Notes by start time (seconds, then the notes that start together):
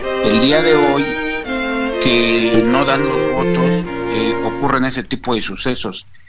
0.00 C4 G4 C5 D#5
0.48 D4 F4 A#4 F5
0.96 D#4 G5
1.43 A3 C4 C5 F5
1.92 F4 D#5
2.42 A#3 A#4 D5
2.66 C5
2.86 D#3 G4
3.35 F3 F4 A4
3.59 D#4
3.83 A#2 C#4 F4 A#4